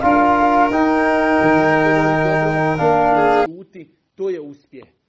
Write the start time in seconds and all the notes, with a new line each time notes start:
0.00 D4 F4 A#4 F5
0.69 D#4 G5
1.41 D#3
2.77 A#3 D4 F5
3.14 G#4